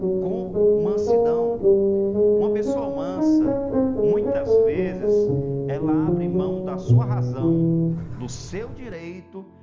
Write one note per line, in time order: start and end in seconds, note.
0.00 0.53 F#3
0.53 1.06 G#3
1.06 1.59 A#3
1.62 2.13 G3
2.13 2.65 G#3
2.65 3.17 C#4
3.17 3.43 D#4
3.45 3.71 C#4
3.72 3.96 C4
3.96 4.22 G#3
4.25 4.46 C#4
4.46 4.72 A3
4.75 5.01 F#3
5.01 5.27 G#3
5.28 5.79 C#3
5.79 6.06 D#3
6.06 6.32 F3
6.32 6.85 F#3
6.88 7.40 B2
7.40 7.92 E3